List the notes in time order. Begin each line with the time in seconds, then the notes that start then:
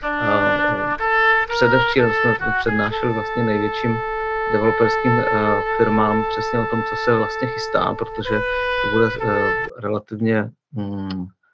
0.01 D4
0.98 A4
1.48 A#4
1.96 A4
2.39 F#4
2.66 G#4
2.90 A4
8.24 B4
9.19 A4